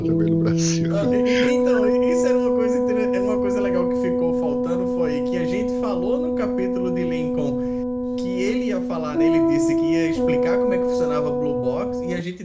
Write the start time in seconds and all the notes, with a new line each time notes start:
0.00 E3
1.03 B3
9.14 E4
10.15 B3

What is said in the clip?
também no Brasil. Ah, então, isso era uma coisa, uma coisa legal que ficou faltando, foi que a gente falou no capítulo de Lincoln que ele ia falar, né? Ele disse que ia explicar como é que funcionava Blue Box e a gente